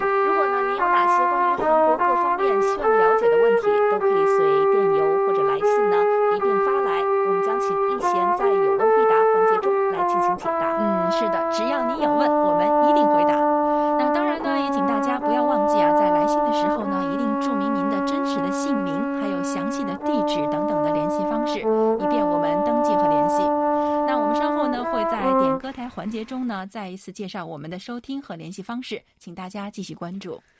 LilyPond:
\new Staff \with { instrumentName = "trombone" } { \time 4/4 \tempo 4 = 75 g'4 f'4 dis'8 f'8 g'8 a'8 | ais'8 gis'8 g'2 gis'4 | g'2 f'8 g'8 a'4 | g'8 f'8 e'2 d'4~ |
d'2 cis'4 d'4~ | d'4 cis'2.~ | cis'4 d'2 a8 d'8~ | d'2. e'8 c'8 | }